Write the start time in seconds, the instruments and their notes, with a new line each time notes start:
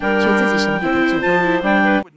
0.00 bassoon G3, viola D4, clarinet A#4 G5
0.81 bassoon C4, viola E4, clarinet C5
1.21 bassoon F3, viola F4, clarinet A5
1.42 viola E4
1.62 bassoon G3, viola D4, clarinet G5
1.83 clarinet B4